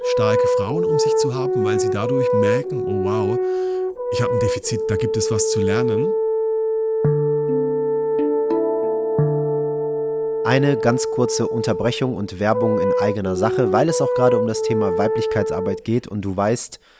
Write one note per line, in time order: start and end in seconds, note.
0.00 0.66 B4
0.66 1.32 A4
1.32 1.98 F#4
1.98 2.62 B4
2.62 3.94 F#4
3.95 4.61 B4
4.63 12.51 A4
12.51 13.17 B4
13.23 13.87 F#4
13.87 14.51 B4
14.51 15.83 A4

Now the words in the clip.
starke Frauen um sich zu haben, weil sie dadurch merken, oh wow, ich habe ein Defizit, da gibt es was zu lernen. eine ganz kurze Unterbrechung und Werbung in eigener Sache, weil es auch gerade um das Thema Weiblichkeitsarbeit geht und du weißt,